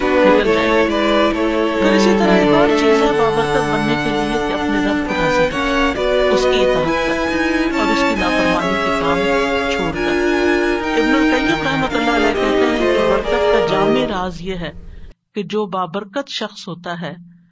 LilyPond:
<<
  \new Staff \with { instrumentName = "violin" } { \time 4/4 \tempo 4 = 136 b'4 cis''4 d''4 cis''4~ | cis''4 d''4 e''4 fis''4~ | fis''2.~ fis''8 g''8~ | g''8 fis''4 d''4 dis''4 gis''8~ |
gis''4. a''4 gis''4 e''8~ | e''8 f''2 gis''4.~ | gis''8 g''2~ g''8 f''4 | dis''2 d''4 dis''4 | }
  \new Staff \with { instrumentName = "violin" } { \time 4/4 fis'8 gis'8 a'4 b'4 a'4~ | a'1~ | a'2.~ a'8 b'8~ | b'8 cis''4 b'2~ b'8~ |
b'4. cis''4 dis''4 cis''8~ | cis''2~ cis''8 ais'4.~ | ais'2.~ ais'8 gis'8 | g'4 c''4 ais'2 | }
  \new Staff \with { instrumentName = "viola" } { \time 4/4 d'4 e'2.~ | e'4 d'4. cis'8 d'4~ | d'1~ | d'8 cis'4 fis'2 e'8~ |
e'2~ e'8 dis'4 gis'8~ | gis'2~ gis'8 f'4.~ | f'8 dis'2~ dis'8 d'4 | dis'4 f'8 g'8 gis'4 g'4 | }
  \new Staff \with { instrumentName = "cello" } { \time 4/4 b4 a4 gis4 a4 | g4 fis8 d8 a4 d4~ | d2~ d8 d'4 b8~ | b8 ais4 b2 e'8~ |
e'8 dis'4 cis'4 c'4 cis'8~ | cis'2~ cis'8 d'4.~ | d'8 dis'4. dis4 ais4 | c'8 ais8 a4 ais4 dis4 | }
>>